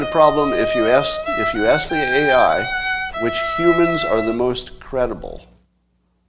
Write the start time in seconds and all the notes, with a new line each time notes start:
0.00 D#5
1.25 E5
1.54 F#5
1.88 G5
2.49 F#5
3.13 E5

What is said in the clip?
a problem if you ask, if you ask the AI which humans are the most credible.